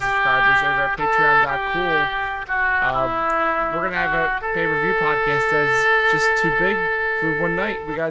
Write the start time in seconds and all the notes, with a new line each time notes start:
0.00 G4
0.99 A4
1.47 G4
2.47 F#4
2.93 E4
3.94 F#4
4.41 A4